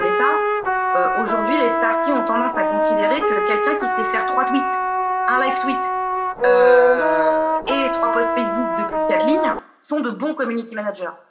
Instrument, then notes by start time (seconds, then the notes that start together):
trombone
0.00 G#4
0.65 F#4
1.27 E4
2.54 D#4
3.21 G#4
3.81 F#4
6.39 B3
6.99 D#4
7.69 E4
8.91 D#4